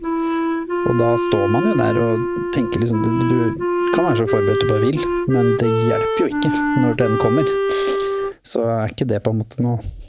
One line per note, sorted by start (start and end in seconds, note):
0.00 0.66 E4
0.66 2.88 F4
2.89 3.56 E4
3.56 4.23 F4
4.23 4.92 G4
4.93 5.27 F4
5.27 5.59 G4
5.59 6.28 A4
6.28 6.96 D4
6.97 8.32 G4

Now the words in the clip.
Og da står man jo der og tenker liksom Du, du kan være så forberedt du bare vil, men det hjelper jo ikke når den kommer. Så er ikke det på en måte noe